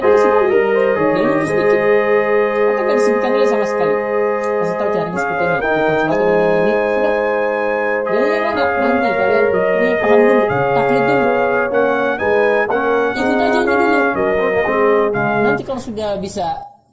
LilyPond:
<<
  \new Staff \with { instrumentName = "trumpet" } { \time 4/4 \tempo 4 = 123 dis''1~ | dis''1~ | dis''2~ dis''8 f''4 g''8~ | g''8 gis''2.~ gis''8~ |
gis''8 dis''4 f''2 dis''8~ | dis''4. f''2~ f''8 | fis''4 gis''4 fis''2 | f''4 dis''2 f''4 | }
  \new Staff \with { instrumentName = "horn" } { \time 4/4 c''4 ais'8 c''8 cis''4 c''4~ | c''1~ | c''2~ c''8 cis''8 c''8 ais'8~ | ais'8 c''2.~ c''8~ |
c''4. cis''2~ cis''8~ | cis''8 c''4 cis''2~ cis''8~ | cis''4 b'4 ais'4 gis'4~ | gis'4 ais'4 gis'2 | }
  \new Staff \with { instrumentName = "trombone" } { \time 4/4 gis'4 ais'4 gis'8 g'8 gis'4~ | gis'1~ | gis'2.~ gis'8 dis'8~ | dis'1~ |
dis'8 gis'2 ais'4.~ | ais'8 gis'2.~ gis'8 | cis'4 dis'4 cis'4 dis'4 | cis'4. c'16 ais16 c'4 gis4 | }
  \new Staff \with { instrumentName = "tuba" } { \time 4/4 gis4 g4 dis4 gis4~ | gis1~ | gis2~ gis8 cis'4 dis'8~ | dis'8 gis2.~ gis8~ |
gis4. cis'8 c'8 ais8 gis8 fis8~ | fis8 gis4 cis4. b4 | ais4 gis4 ais4 c'4 | cis'4 fis4 gis4 cis4 | }
>>